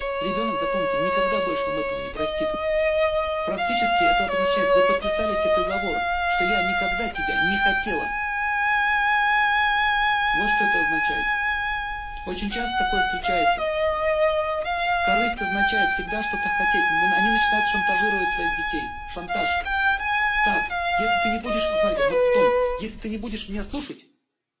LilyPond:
\new Staff \with { instrumentName = "violin" } { \time 4/4 \tempo 4 = 84 cis''2. dis''4~ | dis''4 f''4 cis''4 dis''4 | f''2 g''4 gis''4~ | gis''1~ |
gis''4. fis''4 f''8 dis''4~ | dis''8 f''4 g''4 gis''4.~ | gis''2. f''8 g''8 | gis''4 f''4 dis''8. cis''16 b'4 | }